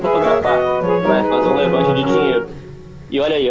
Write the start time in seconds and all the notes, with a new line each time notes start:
0.00 G#3 G#4 B4 E5
0.21 A#3 C#5
0.42 B3 F#4 D#5
0.61 B4
0.81 F3 G#4 C#5
1.00 G3 D#4 A#4
1.20 G#3 G#4 B4
1.43 F#3
1.63 F3 C#4
1.83 C#3
2.04 F#3 F#4 A#4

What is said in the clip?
fotografar, para fazer um levante de dinheiro. E olha aí,